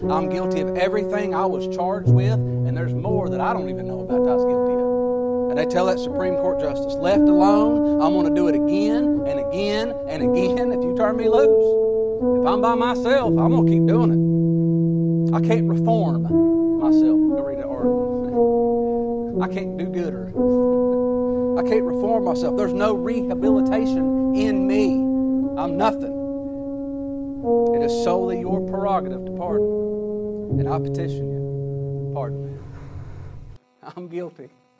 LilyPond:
\new Staff \with { instrumentName = "tuba" } { \time 4/4 \tempo 4 = 59 fis2 b,4 fis4 | b2 cis'4 d'4~ | d'4 cis'4 b4 a4 | b4 e2. |
e'8 dis'8 cis'8 b8 ais4 fis4 | b2. c'4~ | c'4 cis'2 ais4 | fis4 gis4 cis2 | }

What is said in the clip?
I'm guilty of everything I was charged with, and there's more that I don't even know about that I was guilty of. And they tell that Supreme Court justice, left alone, I'm going to do it again and again and again if you turn me loose. If I'm by myself, I'm going to keep doing it. I can't reform myself. Go read the article. I can't do gooder. I can't reform myself. There's no rehabilitation in me. I'm nothing. It is solely your prerogative to pardon. And I petition you, pardon me. I'm guilty.